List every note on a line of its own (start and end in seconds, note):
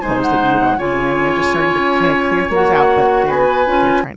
0.00 0.78 G#3
0.00 0.78 D#4
0.00 0.78 C5
0.00 0.19 G#5
0.22 0.79 F#5
0.78 1.72 C#3
0.78 2.51 F4
0.78 3.26 C#5
0.78 2.52 G#5
1.72 2.49 C#4
2.49 3.26 A#3
2.49 3.65 F#4
2.49 3.29 F#5
3.26 3.66 B3
3.26 4.03 B4
3.26 4.04 G#5
3.65 4.04 C#4
3.65 4.04 F4